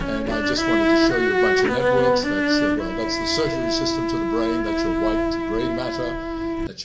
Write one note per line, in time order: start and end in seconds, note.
0.00 0.26 C#4
0.30 0.56 D4
0.56 1.10 E4
1.10 1.65 F#4
1.68 2.23 B3
2.23 2.78 D4
2.78 6.67 E4